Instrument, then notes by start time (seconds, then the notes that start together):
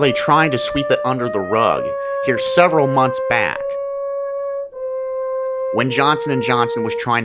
horn
0.00 D5
1.18 D#5
1.75 C#5
2.33 C5
3.52 C#5
4.72 C5
5.88 A#4